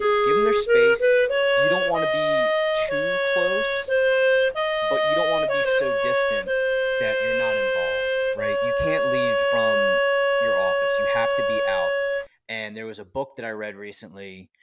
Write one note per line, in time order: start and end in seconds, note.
0.00 0.64 G#4
0.66 0.98 A#4
0.99 1.29 B4
1.29 1.92 C#5
1.92 2.88 D#5
2.88 3.85 C#5
3.87 4.52 C5
4.54 5.48 D#5
5.48 5.65 C#5
5.65 5.79 C5
5.79 6.44 C#5
6.46 8.37 C5
8.37 12.24 C#5